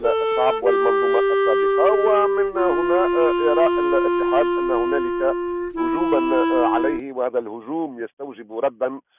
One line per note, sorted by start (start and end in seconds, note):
0.00 0.62 A4
0.62 2.52 G4
2.52 5.72 F4
5.73 7.00 E4